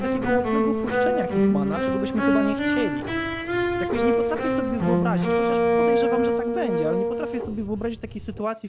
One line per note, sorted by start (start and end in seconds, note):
0.00 0.22 C4
0.24 0.44 B3
0.44 0.88 A3
0.89 1.30 B3
1.30 1.73 G3
1.73 2.16 C4
2.17 2.58 C#4
2.58 3.02 D4
3.07 3.46 E4
3.46 3.90 F4
3.94 4.37 A#3
4.38 4.80 C4
4.80 5.23 F3
5.23 7.40 A#3